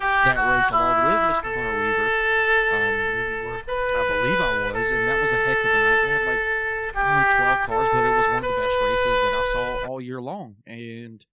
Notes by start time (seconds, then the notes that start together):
0.00 G4
0.35 F#4
0.72 E4
1.43 A4
3.67 B4
4.73 A4
6.94 G4
7.70 A4
8.41 B4